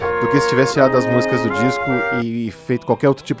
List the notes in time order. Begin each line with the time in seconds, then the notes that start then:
0.00 A#3 F4 A#4 C#5
0.74 C4 D#4 G#4 D#5
1.49 C#4 F4 F5
1.87 G4 A#4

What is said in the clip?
do que se tivesse tirado as músicas do disco e, e, feito qualquer outro tipo